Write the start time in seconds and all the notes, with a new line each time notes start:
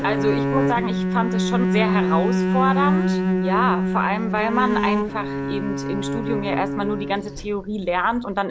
0.00 C#3
0.75 F#3
4.36 G#3
5.08 C#3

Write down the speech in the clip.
also ich muss sagen, ich fand es schon sehr herausfordernd ja, vor allem, weil man einfach eben im Studium ja erstmal nur die ganze Theorie lernt und dann